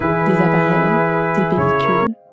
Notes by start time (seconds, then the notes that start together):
0.00 E3 E4 G#4 B4
1.56 C#3 C#5
1.83 A#4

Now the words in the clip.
Des appareils, des pellicules,